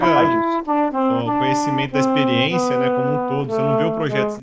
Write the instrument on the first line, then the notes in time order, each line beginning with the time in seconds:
saxophone
0.00 E4
0.65 D4
0.91 C4
1.24 D4
1.90 C4
2.49 B3
3.45 A3
4.06 G#3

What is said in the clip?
pega o conhecimento da experiência, né, como um todo. Você não vê o projeto se